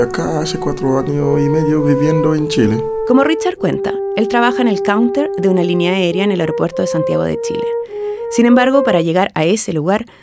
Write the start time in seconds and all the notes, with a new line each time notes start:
0.00 F#4
1.18 A#4
1.76 B4
2.36 A4
3.57 G4
6.08 G#4
6.36 A#4
6.70 C5
7.27 A#4
7.88 G#4
8.17 A#4
8.46 C5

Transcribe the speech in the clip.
acá hace cuatro años y medio viviendo en Chile. Como Richard cuenta, él trabaja en el counter de una línea aérea en el aeropuerto de Santiago de Chile. Sin embargo, para llegar a ese lugar,